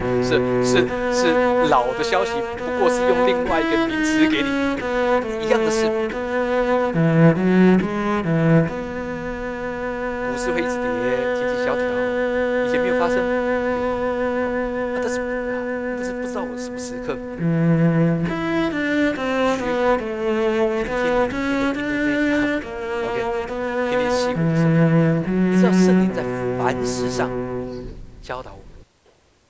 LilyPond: \new Staff \with { instrumentName = "cello" } { \time 4/4 \tempo 4 = 69 b,4 b4 ais4 b4 | e'8 dis'8 cis'8 b8 a4 b4 | e8 fis8 gis8 e8 b2~ | b1~ |
b1 | e4 e'8 d'8 c'8 b8 a4 | b8 cis'8 d'4 ais4 b4 | e4 fis4 b,2 | }